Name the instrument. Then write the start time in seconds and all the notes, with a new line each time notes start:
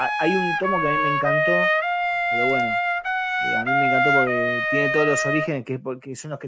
trumpet
0.00 G#5
0.63 C#5
1.24 D#5
1.81 F5
3.04 F#5
3.65 F5
4.26 D#5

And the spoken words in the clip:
hay un tomo que a mí me encantó, pero bueno, eh, a mí me encantó porque tiene todos los orígenes que, porque son los que